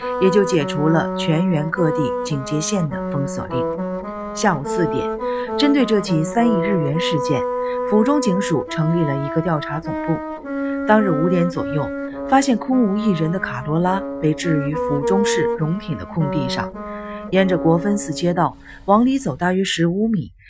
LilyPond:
\new Staff \with { instrumentName = "bassoon" } { \time 4/4 \tempo 4 = 104 b4 fis2 b4 | gis4 fis4 e8 fis8 gis4 | a4 b8 a8 gis8 fis8 e4 | b2. e'4~ |
e'4 dis'4 cis'4 c'4 | cis'4 cis4 gis2 | cis4 cis'8 b8 ais4 gis4 | fis4 gis4 cis2 | }